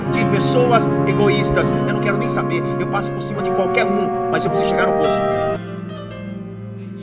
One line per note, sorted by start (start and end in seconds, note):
0.00 3.35 C#3
0.00 3.35 G#3
0.00 3.33 F4
0.00 4.45 C#5
3.36 4.45 F#3
3.36 5.56 A#3
3.36 4.46 F#4
4.45 5.56 D#3
4.45 5.56 G4
4.45 5.56 D#5